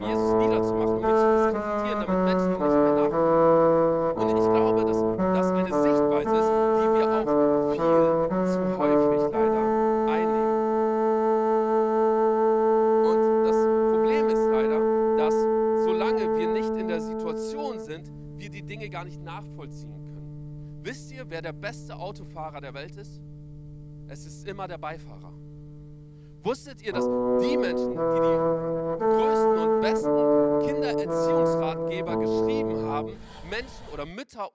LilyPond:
\new Staff \with { instrumentName = "bassoon" } { \time 4/4 \tempo 4 = 58 a,4 a8 gis8 fis8 d8 e4 | a,4 fis8 d8 a4 d8 e8 | fis8 d8 a2.~ | a1~ |
a4~ a16 d2~ d8.~ | d1~ | d2 b,4 e4 | a4 d4 e4 a,4 | }